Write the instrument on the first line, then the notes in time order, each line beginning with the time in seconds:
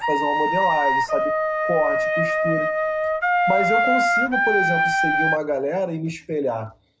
trumpet
0.00 A#5
1.08 D#5
3.21 F5
4.31 G5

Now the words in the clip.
fazer uma modelagem, sabe corte, costura. Mas eu consigo, por exemplo, seguir uma galera e me espelhar